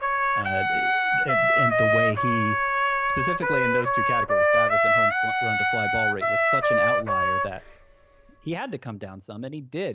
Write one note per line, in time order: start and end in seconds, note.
0.00 0.43 C#5
0.44 1.27 F#5
1.27 1.70 E5
1.70 2.13 D#5
2.15 3.41 C#5
3.41 3.83 B4
3.84 4.26 C#5
4.28 4.69 D5
4.69 5.10 E5
5.10 6.17 F#5
6.20 6.61 E5
6.61 7.04 D5
7.07 7.50 C#5